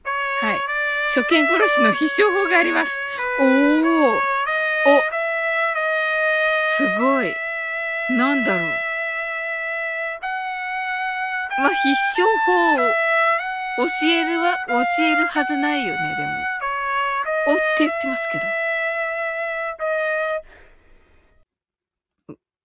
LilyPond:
\new Staff \with { instrumentName = "trumpet" } { \time 4/4 \tempo 4 = 94 cis''4 d''4 e''8 d''8 cis''4~ | cis''4 b'4 cis''4 dis''4 | e''4 dis''2 e''4~ | e''1 |
fis''2 g''4 a''4 | e''4 fis''2 f''4 | fis''2 cis''4 dis''4 | e''2. dis''4 | }